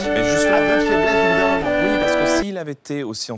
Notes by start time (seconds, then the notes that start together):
0.00 D4 A4 D5 F#5
0.43 G5
0.84 E5 A5
1.03 C#4
1.61 B3 D4 D5 G5
2.03 E4